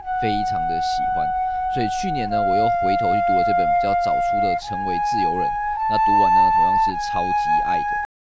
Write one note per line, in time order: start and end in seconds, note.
0.00 2.29 F#5
2.29 4.60 F5
4.61 5.75 G#5
5.75 6.90 A5
6.90 8.05 G#5